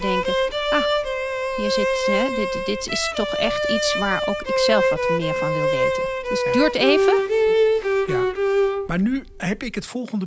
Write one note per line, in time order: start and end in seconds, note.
0.00 0.24 B4
0.24 0.50 C5
0.51 1.03 D5
1.04 2.86 C5
2.88 3.14 E5
3.14 4.44 D5
4.45 4.95 C5
4.95 5.20 B4
5.20 6.23 C5
6.23 6.75 B4
6.80 7.29 G4
7.29 7.81 A4
7.83 8.08 G4
8.08 8.34 F#4
8.35 8.87 G4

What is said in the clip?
denken: ah, hier zit, hè, dit, dit is toch echt iets waar ook ik zelf wat meer van wil weten. Dus het ja. duurt even. Ja, maar nu heb ik het volgende